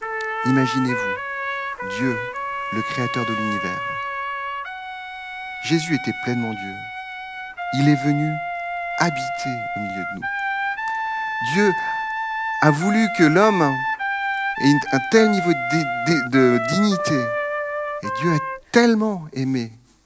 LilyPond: \new Staff \with { instrumentName = "trumpet" } { \time 4/4 \tempo 4 = 103 a'4. b'8 cis''4 b'4 | cis''1 | fis''1~ | fis''4 f''2.~ |
f''4. g''4 a''4.~ | a''2 f''4 a''4 | g''4 a''8 g''8 f''2 | e''4 d''2 c''4 | }